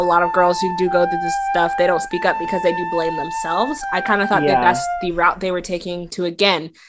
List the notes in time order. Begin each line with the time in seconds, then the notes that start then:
0.00 A5
0.84 G5
2.09 A5
3.79 G5
4.68 F5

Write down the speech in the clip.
a lot of girls who do go through this stuff they don't speak up because they do blame themselves. I kind of thought yeah. that that's the route they were taking to again